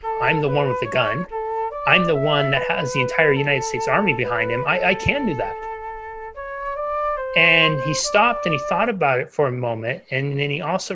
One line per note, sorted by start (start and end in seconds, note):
0.02 0.45 A4
0.46 0.84 B4
0.84 1.26 C#5
1.30 1.70 A4
1.70 2.12 D5
2.13 2.54 E5
2.54 3.35 B4
3.35 4.19 A4
4.23 4.65 B4
4.65 6.34 A4
6.34 6.76 C#5
6.76 7.17 D5
7.17 8.01 C5
8.03 8.88 D5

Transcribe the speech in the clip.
I'm the one with the gun. I'm the one that has the entire United States Army behind him. I, I can do that." And he stopped and he thought about it for a moment, and then he also